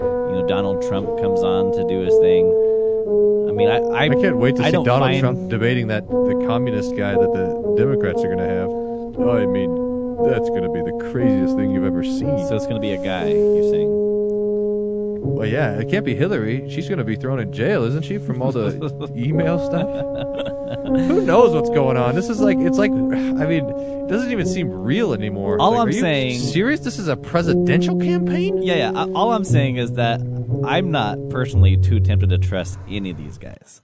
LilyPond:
\new Staff \with { instrumentName = "tuba" } { \time 4/4 \tempo 4 = 59 b4 ais4 a4 gis8 ais8 | b4 fis4 b4 ais8 gis8 | ais4 b4 ais4 c'4 | cis'4 gis2 cis4~ |
cis2. cis'4~ | cis'8 c'8 ais4 c'4 cis'4 | fis4 gis4 cis4 f4 | fis4 b,4 cis4 fis,4 | }